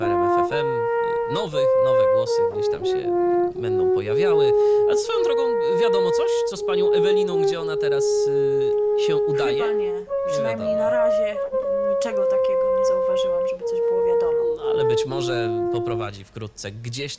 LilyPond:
\new Staff \with { instrumentName = "horn" } { \time 4/4 \tempo 4 = 119 f'4 ais'2 c''4~ | c''8 ais'8 gis'8 fis'8 f'4 fis'4 | gis'2 ais'2~ | ais'4 gis'4. g'8 gis'4~ |
gis'1 | cis''4 dis''4. cis''16 c''16 cis''4 | c''2. ais'4~ | ais'4 a'4 f'2 | }